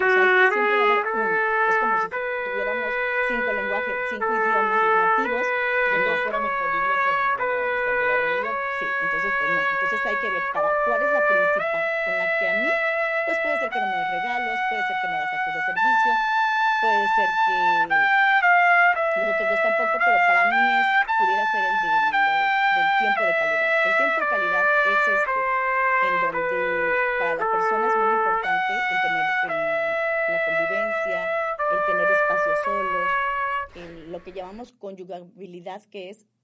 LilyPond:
\new Staff \with { instrumentName = "trumpet" } { \time 4/4 \tempo 4 = 57 fis'8 gis'8 a'4 b'2 | a'4 b'4 cis''4 b'4 | cis''2 d''4 e''4~ | e''4 fis''2 a''4~ |
a''4 g''8 f''8 e''4 f''8 g''8 | a''4 g''4 e''4 d''4 | c''4 b'4 a'4 fis''4 | e''2 d''4 cis''4 | }